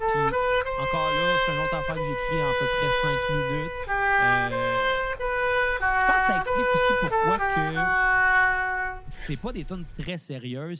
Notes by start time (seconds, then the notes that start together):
0.00 A4
0.31 B4
0.64 C5
1.95 B4
3.87 G4
4.50 C5
5.19 B4
5.80 F#4
6.45 B4
7.10 A4
7.38 G4
7.75 F#4